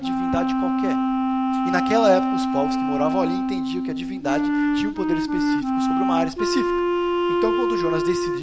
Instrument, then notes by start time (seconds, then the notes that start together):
clarinet
0.00 C4
4.22 D4
4.93 D#4
5.26 D4
5.61 C4
6.36 F4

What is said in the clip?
divindade qualquer. E naquela época, os povos que moravam ali entendiam que a divindade tinha um poder específico sobre uma área específica. Então, quando Jonas decide